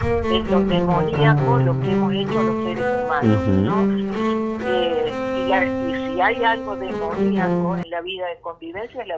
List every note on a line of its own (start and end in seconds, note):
0.01 0.22 A#3
0.22 0.45 A3
0.46 0.69 G3
0.70 0.92 F3
0.92 1.15 D#3
1.16 1.38 D3
1.38 1.82 C3
1.82 2.28 G3
2.30 2.76 A3
2.76 3.22 B3
3.25 3.67 C4
3.67 4.13 G3
4.14 4.60 A3
4.61 5.07 B3
5.08 6.89 C4
6.89 7.12 G#3
7.14 7.37 G3
7.37 7.83 F3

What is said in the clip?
de lo demoníaco lo que hemos hecho los seres humanos, ¿no? Eh, y, la, y si hay algo demoníaco en la vida de convivencia es la